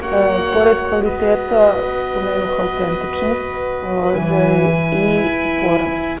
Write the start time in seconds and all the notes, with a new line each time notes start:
0.00 A#3 F#4 C#5 F#5
1.03 B3 B4 D#5
4.13 E3 E4 G#5
5.15 E4